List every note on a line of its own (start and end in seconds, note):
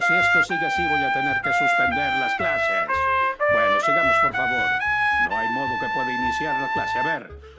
0.00 0.48 F5
0.49 1.43 G5
1.43 1.91 F5
1.91 2.39 G5
2.39 2.87 E5
2.88 3.36 C5
3.39 3.82 D5
3.82 4.30 E5
4.33 4.80 F#5
4.80 5.28 G#5
5.30 7.19 A5